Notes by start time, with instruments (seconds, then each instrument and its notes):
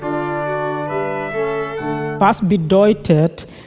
0.00 tuba D3, trombone D4, violin F4, trumpet D5
0.46 violin F#4
0.86 tuba G3, violin B4, trumpet E5
1.33 tuba A3, trombone C#4, violin A4
1.76 tuba D3, trombone A3, trumpet F#5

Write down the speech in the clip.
Was bedeutet